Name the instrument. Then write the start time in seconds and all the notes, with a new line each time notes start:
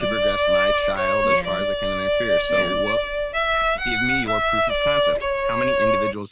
violin
0.00 D5
0.96 C#5
1.44 D5
3.33 E5
3.78 F#5
4.27 E5
4.69 D5
5.20 C#5